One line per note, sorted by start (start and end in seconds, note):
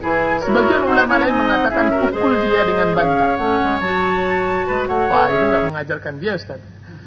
0.00 0.45 E3
0.00 0.42 E4
0.00 0.40 G#4
0.00 0.41 G#5
0.40 0.87 E4
0.40 1.05 F#4
0.40 0.82 A#4
0.40 0.83 C#5
0.84 1.08 D#4
0.84 1.07 C5
0.84 1.05 F#5
1.06 1.27 C#4
1.06 1.26 E4
1.06 1.26 C#5
1.06 1.18 G#5
1.20 1.68 D#5
1.20 1.27 A5
1.26 1.70 C4
1.26 1.68 D#4
1.26 1.48 G#5
1.49 1.68 F#5
1.68 2.13 C#4
1.68 1.91 E4
1.68 1.90 G#4
1.68 2.10 E5
1.90 2.12 F#4
1.90 2.11 A#4
2.11 2.96 G#3
2.11 3.39 G#4
2.11 2.96 C5
2.11 2.94 D#5
2.94 3.38 C#4
2.94 4.66 C#5
2.94 3.36 F5
3.36 3.59 A3
3.36 3.81 C#4
3.36 3.78 F#5
3.63 3.80 G#3
3.80 4.64 F#3
3.80 5.10 F#4
3.80 4.85 A5
4.66 4.88 G#3
4.66 4.88 B4
4.86 5.09 A3
4.86 5.70 C#5
4.86 5.28 F#5
5.09 5.29 B3
5.09 5.28 A4
5.28 5.70 C#4
5.28 5.70 G#4
5.28 5.70 E5